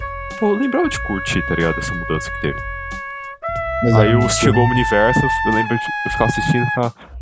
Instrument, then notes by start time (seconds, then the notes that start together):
trumpet
0.00 C#5
3.42 E5
4.53 A5
5.64 G#5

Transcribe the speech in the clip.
Pô, eu lembrava de curtir, tá ligado? Essa mudança que teve. Mas Aí o, chegou o universo, eu lembro de eu ficava assistindo e ficava.